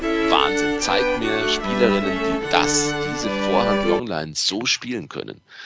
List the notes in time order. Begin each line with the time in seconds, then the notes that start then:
0.00 C#4 E4 A4 E5
0.38 D4 F#5
0.80 B3 B4 G5
1.21 A3 F#4 F#5
1.59 G3 B4 E5
2.00 A3 C#4 A4
2.41 D3 D4 F#5
3.21 G3 B4 D5
3.64 G4
3.83 F4 A4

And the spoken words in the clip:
Wahnsinn. Zeig mir Spielerinnen, die das, diese Vorhand-Longline so spielen können.